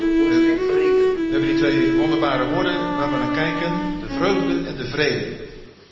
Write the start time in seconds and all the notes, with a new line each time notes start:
0.00 E4
0.57 F#4
1.16 E4
2.30 D4
4.08 C#4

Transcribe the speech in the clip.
und den Frieden. We hebben die twee wonderbare woorden waar we naar kijken. De vreugde en de vrede.